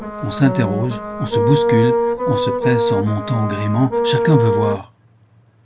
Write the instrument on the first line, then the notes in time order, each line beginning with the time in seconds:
bassoon
0.00 G#3
0.42 F#3
0.89 G#3
1.29 A#3
2.16 B3
2.60 A#3
3.04 G#3
3.90 A#3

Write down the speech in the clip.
on s'interroge, on se bouscule, on se presse en montant au gréement, chacun veut voir.